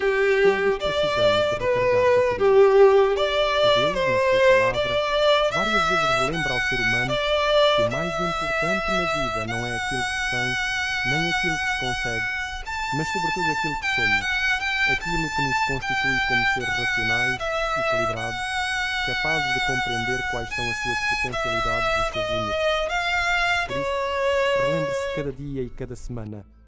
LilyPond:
\new Staff \with { instrumentName = "violin" } { \time 4/4 \tempo 4 = 76 g'4 d''4 b'4 g'4 | d''4 c''4 d''4 e''4 | fis''4 d''4 e''2 | fis''1 |
a''4. g''8 fis''8 g''8 a''4 | g''4 fis''4 e''4 fis''4~ | fis''2 gis''4 e''4 | dis''4 f''4 cis''2 | }